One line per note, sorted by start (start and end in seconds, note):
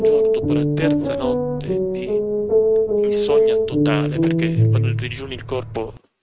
0.00 0.41 A3
0.42 0.81 D3
0.81 1.01 D4
1.03 1.21 C#4
1.21 1.62 B3
1.67 2.07 F#3
2.07 2.48 G#3
2.49 2.87 A3
2.87 3.28 G#3
3.28 3.69 A3
3.71 4.13 D3
4.14 4.55 E3
4.55 4.97 A2